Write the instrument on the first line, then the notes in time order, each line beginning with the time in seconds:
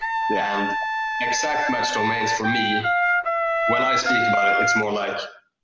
trumpet
0.00 A5
2.42 G5
2.83 F5
3.24 E5
4.05 F5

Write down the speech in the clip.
And exact match domains for me, when I speak about it, it's more like